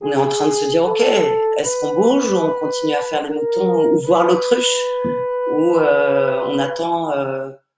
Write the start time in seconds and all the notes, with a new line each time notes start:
0.01 G#4
0.84 A4
1.62 B4
3.27 A#4
4.03 B4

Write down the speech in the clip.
On est en train de se dire, OK, est-ce qu'on bouge ou on continue à faire les moutons ou voir l'autruche ou euh, on attend euh,